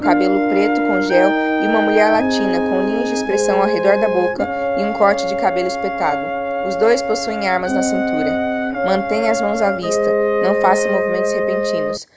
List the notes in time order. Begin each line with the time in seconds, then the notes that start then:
0.00 D4 F4 A#4 F5
1.07 D#4 G5
2.18 C4 G#4 G#5
3.25 G#3 G#4 C5
4.37 C#4 C#5 F5
7.63 C4 D#5 F#5
8.72 C#4 C#5 F5
9.82 G#3 C5 D#5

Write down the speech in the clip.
cabelo preto com gel e uma mulher latina com linhas de expressão ao redor da boca e um corte de cabelo espetado. Os dois possuem armas na cintura. Mantenha as mãos à vista. Não faça movimentos repentinos.